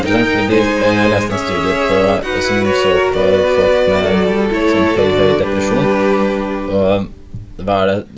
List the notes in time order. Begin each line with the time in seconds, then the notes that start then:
0.00 D#4 A#4 G5
0.49 G#3 C5 G#5
1.29 C#4 G#4 C#5 E5
2.22 D#4 F#4 B4 F#5
2.44 E4
2.64 F#4 C#5
2.92 A#4
3.13 B3 B4 D5
4.02 F#3 A4
4.27 G3
4.50 A3 E4 C#5
4.94 D3 F#4 D5
5.41 G3 D4 G4 B4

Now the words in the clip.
interessant, fordi de uh, leste en studie på, som så på folk med sånn høy, høy depresjon. Og det,